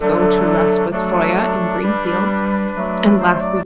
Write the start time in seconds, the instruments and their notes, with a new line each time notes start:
0.00 bassoon D3, clarinet F#3, oboe A3, flute D4
0.89 bassoon F#3, clarinet A3, oboe D4, flute A4
1.81 bassoon G3, clarinet G3, flute B4
2.75 bassoon F#3, clarinet A3
3.19 flute C5
3.40 flute D5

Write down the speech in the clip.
go to rest with Freya in green fields. And lastly,